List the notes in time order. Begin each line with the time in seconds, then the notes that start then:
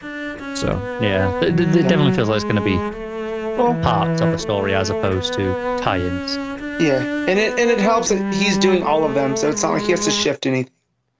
0.01 D4
0.39 C#4
0.72 B3
1.46 F#3
2.22 G#3
2.92 A3
3.67 E3
4.39 A3
5.13 B3
5.85 C#4
6.59 D4
7.32 B3
8.08 G3
8.79 A3
9.53 G#3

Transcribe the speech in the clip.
So Yeah, th- th- it Yeah. definitely feels like it's going to be Well, parts of a story as opposed to tie-ins. Yeah, and it and it helps that he's doing all of them, so it's not like he has to shift anything.